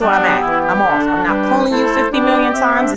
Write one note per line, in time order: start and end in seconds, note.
0.00 0.19 G3
0.00 0.84 B3
0.00 0.40 D4
0.00 0.86 G4
0.19 0.40 F#3
0.40 0.82 E3
0.40 0.61 E4
0.63 1.05 G4
0.82 1.24 D3
0.82 1.69 D4
0.82 1.27 A4
1.05 1.25 F#4
1.25 1.68 G3
1.25 1.67 G4
1.25 1.69 B4
1.68 2.10 A3
1.68 2.10 E4
1.68 2.11 A4
1.68 2.11 C5
2.10 2.53 B3
2.10 2.51 D4
2.10 2.95 G4
2.10 2.53 D5
2.51 2.72 C4
2.51 2.95 C4
2.51 2.95 E5
2.78 2.95 D4